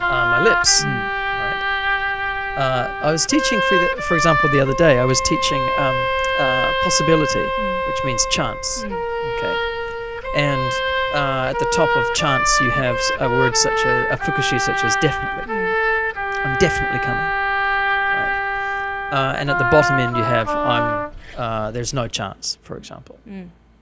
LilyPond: \new Staff \with { instrumentName = "oboe" } { \time 4/4 \tempo 4 = 91 f'4 g'2.~ | g'4 c''4 d''4 c''4~ | c''1~ | c''4. ais'2 c''8~ |
c''4. ais'4 d''4 c''8 | ais'8 a'4 g'2 a'8~ | a'8 g'2.~ g'8~ | g'4. f'4 e'8 d'4 | }